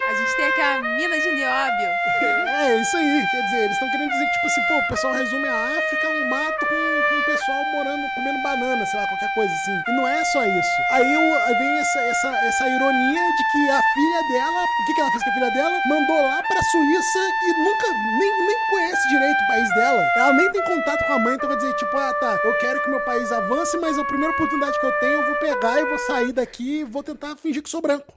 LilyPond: \new Staff \with { instrumentName = "trumpet" } { \time 4/4 \tempo 4 = 73 c''4 dis''4 f''4 g''4~ | g''4 f''4 dis''2 | d''4 g''2. | f''2. g''4 |
a''4 ais''4. g''4. | a''2. g''4 | f''4 e''4 d''2~ | d''4 cis''4 d''4 b'4 | }